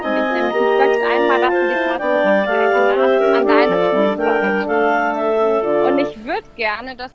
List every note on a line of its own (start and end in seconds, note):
0.00 0.51 C4
0.00 0.27 D#4
0.00 0.98 D#5
0.00 0.50 G#5
0.30 0.52 F4
0.50 1.48 A#3
0.50 1.01 G4
0.50 1.47 A#5
1.01 1.72 F4
1.01 1.49 D5
1.47 1.96 F4
1.47 1.99 C5
1.47 1.96 A5
1.72 1.96 E4
1.97 2.23 B3
1.97 2.46 D4
1.97 2.95 D5
1.97 2.45 G5
2.23 2.46 G3
2.45 2.71 A3
2.45 3.69 G4
2.45 2.94 F5
2.72 2.94 B3
2.94 3.19 C4
2.94 3.20 C5
2.94 3.44 E5
3.20 3.44 C#4
3.20 3.44 A#4
3.44 3.68 D4
3.44 4.17 A4
3.44 4.17 D5
3.68 3.92 F3
3.68 3.93 F4
3.93 4.16 G3
3.93 4.04 E4
4.04 5.38 D4
4.16 4.40 A3
4.16 4.66 A#4
4.16 4.66 G5
4.40 4.65 G3
4.66 5.62 A3
4.66 6.12 A4
4.66 5.14 F5
5.14 5.63 E5
5.39 5.62 C#4
5.62 6.11 D3
5.62 6.10 F4
5.62 6.12 D5